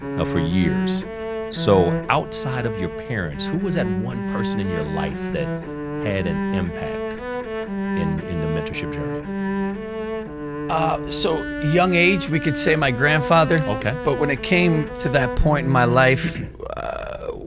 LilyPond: \new Staff \with { instrumentName = "cello" } { \time 4/4 \tempo 4 = 117 cis4 fis4 a4 e4 | a2~ a8 g8 fis4 | g4 a8 g8 fis8 e8 d4 | g4 a4 b8 a8 g4 |
a4 d4 g4 a4 | d2 d'4 cis'4 | d'4 b4 c'4 b4 | a4 b4 e2 | }